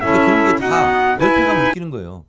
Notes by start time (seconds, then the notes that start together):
0.00 C#4 E4 A4 E5
0.58 B3 D#4 F#4 F#5
1.16 E4 B4 G#5
1.44 D#4